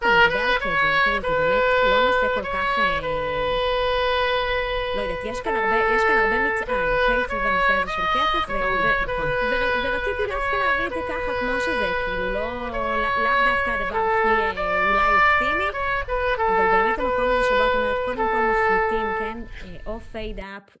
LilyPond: \new Staff \with { instrumentName = "oboe" } { \time 4/4 \tempo 4 = 99 ais'8 b'8 cis''4 b'2 | cis''4 b'2.~ | b'4 a'2 b'4 | cis''4 dis''4 cis''4 b'4~ |
b'4 cis''4 b'2~ | b'4 cis''2 a'4 | d''2 cis''8 b'8 a'4 | b'2 a'2 | }